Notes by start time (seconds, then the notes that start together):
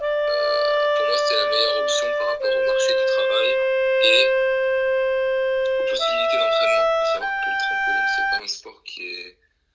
0.00 D5
2.39 C5
5.99 E5
7.19 G5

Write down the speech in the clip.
pour moi, c'était la meilleure option par rapport au marché du travail et aux possibilités d'entraînement. À savoir que le trampoline, c'est pas un sport qui est